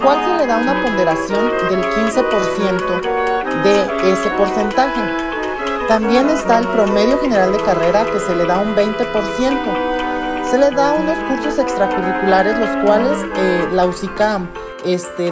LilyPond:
<<
  \new Staff \with { instrumentName = "flute" } { \time 4/4 \tempo 4 = 140 gis'4 b'4. cis''8 dis''4 | e''4 dis''4 cis''4 fis''4 | gis''4 e''4 fis''4 gis''4~ | gis''2 fis''8 e''8 dis''8 e''8 |
dis''4 e''2.~ | e''2 fis''2~ | fis''4 gis''2 fis''4~ | fis''4 e''4. dis''16 cis''16 b'4 | }
  \new Staff \with { instrumentName = "oboe" } { \time 4/4 dis'4 gis'2 ais'8 c''8 | cis''4 b'4 ais'8 b'8 cis''4 | dis''4 cis''4. b'4.~ | b'4 e''8 dis''8 cis''8 b'8 ais'4 |
b'1~ | b'1~ | b'2.~ b'8. a'16 | gis'2 ais'4 gis'4 | }
  \new Staff \with { instrumentName = "clarinet" } { \time 4/4 b4 dis'4 e'4 fis'4 | gis'4 fis'2. | dis'4 gis'4 fis'4 e'4~ | e'8 fis'8 gis'4 cis'4 fis'4~ |
fis'4 gis'2.~ | gis'2 dis'2~ | dis'4 e'2~ e'8 dis'8~ | dis'4. cis'4 dis'16 e'16 dis'4 | }
  \new Staff \with { instrumentName = "bassoon" } { \time 4/4 gis4. fis8 e4 dis4 | cis4 dis8 e8 fis8 gis8 ais4 | c'4 cis'4 dis'4 e'4~ | e'8 dis'8 cis'8 b8 ais8 gis8 fis4 |
b4 e2.~ | e2 b2~ | b4 e8 fis8 gis8 a8 b4 | c'8 gis8 cis'4 g4 gis4 | }
>>